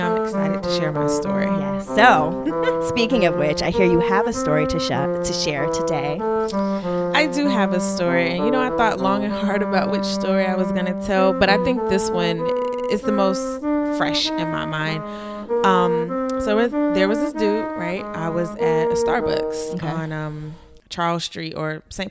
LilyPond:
\new Staff \with { instrumentName = "bassoon" } { \time 4/4 \tempo 4 = 97 a8 g8 f8 d8 g4 c4 | e4 f4 ais4 c'4 | f4 e4 a8 g8 f4 | g4 c8 d8 e8 c8 g4~ |
g2 c'8 b8 a4 | b4 c'4 d'4 dis'4 | gis4 ais4 c'4 d'4 | dis'4 gis4 ais4 dis4 | }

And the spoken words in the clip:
I'm excited to share my story. Yes. So, speaking of which, I hear you have a story to sh- to share today. I do have a story, and you know, I thought long and hard about which story I was gonna tell, but Mhm. I think this one is the most fresh in my mind. Um, so with- there was this dude, right? I was at a Starbucks Okay. on um Charles Street or St.